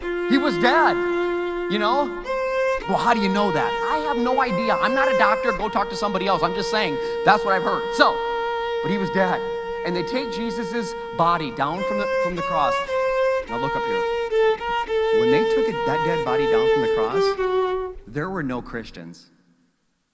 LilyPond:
\new Staff \with { instrumentName = "violin" } { \time 4/4 \tempo 4 = 107 f'1 | c''4 ais'2. | c''2 ais'2~ | ais'1~ |
ais'1~ | ais'4 c''4 cis''4 c''4 | ais'4. a'8 ais'8 a'4. | ais'4 a'4. g'8 fis'4 | }